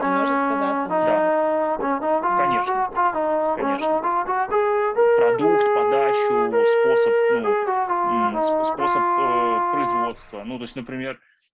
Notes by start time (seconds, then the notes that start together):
0.00 C#4
0.89 D#4
1.80 C#4
2.01 D#4
2.22 F4
2.66 F#4
2.95 F4
3.13 D#4
3.60 C#4
3.80 D#4
4.03 F4
4.26 F#4
4.51 G#4
4.95 A#4
5.40 G#4
6.51 A#4
7.44 G#4
7.66 F#4
7.88 F4
8.32 D#4
8.78 F4